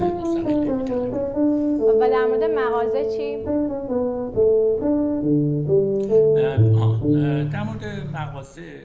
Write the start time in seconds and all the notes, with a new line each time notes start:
0.00 F4
0.20 E4
0.44 D4
0.67 C4
0.88 B3
1.12 C#4
1.34 D4
1.79 A3
3.46 D4
3.68 C#4
3.88 B3
4.34 A3
4.81 D4
5.22 D3
5.67 G3
6.08 A3
6.55 A2
7.01 D3